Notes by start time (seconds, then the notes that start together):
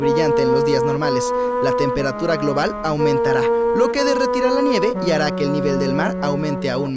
0.00 A#3
0.99 B3
1.97 G#3
2.97 A#3
3.95 B3
4.93 F#3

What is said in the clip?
brillante en los días normales. La temperatura global aumentará, lo que derretirá la nieve y hará que el nivel del mar aumente aún